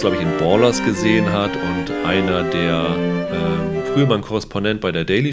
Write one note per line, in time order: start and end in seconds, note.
0.00 0.49 A#3
0.00 0.47 D4
0.00 0.22 F4
0.00 0.24 D5
0.22 0.45 G4
0.22 0.48 E5
0.48 0.71 A3
0.48 0.94 C4
0.48 0.71 A4
0.48 0.70 F5
0.70 0.94 G3
0.70 0.92 A#4
0.70 0.92 G5
0.92 1.40 F3
0.92 1.18 F4
0.92 1.39 C5
0.92 1.39 A5
1.18 1.41 D#4
1.40 1.86 A#3
1.40 1.86 C#4
1.40 1.87 A#4
1.40 1.87 G5
1.86 2.31 B3
1.86 2.32 D4
1.86 2.10 G#4
1.86 2.35 F5
2.10 2.78 G4
2.31 2.78 C4
2.31 3.25 C4
2.31 2.81 E5
2.78 3.26 F3
2.78 3.25 A4
2.78 3.73 D5
3.26 3.72 G3
3.26 3.72 B3
3.26 4.22 G4
3.72 4.19 C3
3.72 4.19 G3
3.72 4.20 E5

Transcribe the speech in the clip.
glaube ich, in Ballers gesehen hat und einer, der ähm, früher mal ein Korrespondent bei der Daily